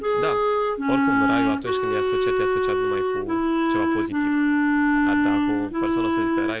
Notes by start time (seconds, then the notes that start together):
0.00 G#4
0.77 C#4
1.64 F#4
3.25 E4
4.10 D4
5.70 E4